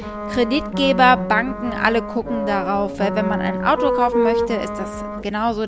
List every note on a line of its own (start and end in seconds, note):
0.00 0.72 G#3
0.72 1.44 F#3
1.44 2.19 G#3
2.24 2.98 C#3
2.98 3.73 F#3
3.74 4.10 B3
4.10 4.47 A#3
4.47 5.22 G#3